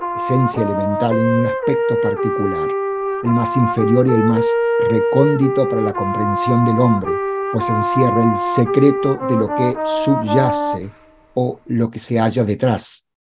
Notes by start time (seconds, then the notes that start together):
0.00 F4
0.56 D#4
1.09 C5
1.62 A#4
2.16 G4
3.26 F4
3.77 G4
4.07 A4
4.34 A#4
5.40 G4
5.94 F4
7.04 G4
7.58 F4
8.65 G4
9.18 C4
9.46 D4
9.74 D#4
10.26 D4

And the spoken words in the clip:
esencia elemental en un aspecto particular, el más inferior y el más recóndito para la comprensión del hombre, pues encierra el secreto de lo que subyace o lo que se halla detrás